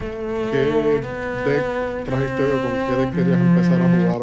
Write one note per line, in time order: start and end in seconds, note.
0.00 1.03 A3
1.03 2.06 B3
2.09 3.12 C4
3.13 4.14 F3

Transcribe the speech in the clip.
qué deck trajiste hoy o con qué deck querías empezar a jugar